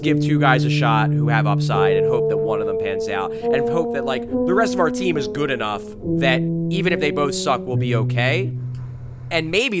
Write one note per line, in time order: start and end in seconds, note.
0.00 1.71 D3
1.73 3.41 A3
3.41 4.27 A#3
4.31 5.13 B3
5.13 5.99 G#3
6.04 6.87 E3
6.87 7.72 F#3
7.72 8.58 B2